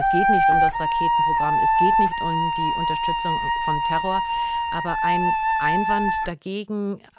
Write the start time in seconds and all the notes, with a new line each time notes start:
0.00 G5
0.72 A#5
1.39 A5
2.10 A#5
4.86 A5